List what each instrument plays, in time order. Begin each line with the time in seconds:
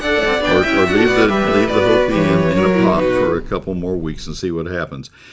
0.00 cello D4, viola A4, violin D5 F#5
0.24 cello C4
0.40 cello B3, viola D4, violin G5
0.62 cello C#4, viola E4, violin E5
0.85 cello D4, viola F#4, violin F#5
0.96 violin A4
1.06 cello B3, violin D5
1.27 cello G3, viola G4, violin B4 E5
1.47 cello A3
1.68 cello B3, viola F#4, violin D5
2.10 cello E3, viola G4, violin C#5
2.54 cello F#3, viola F#4, violin A#4
2.74 viola E4
2.94 cello B2, viola D#4, violin F#4 B4